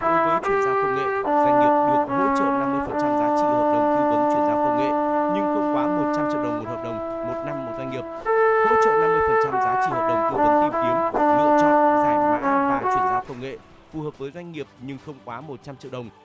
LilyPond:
\new Staff \with { instrumentName = "trombone" } { \time 4/4 \tempo 4 = 145 e'4 g'2 d'4~ | d'4 cis'2 d'4~ | d'1~ | d'1 |
e'1 | a'2. fis'4 | e'4 d'4 e'4 d'4~ | d'2 cis'4 fis'4 | }